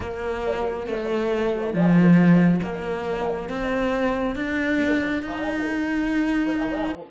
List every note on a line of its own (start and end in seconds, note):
0.00 0.87 A#3
0.87 1.73 A3
1.73 2.60 F3
2.63 3.49 A#3
3.49 4.35 C4
4.35 5.22 D4
5.22 6.95 D#4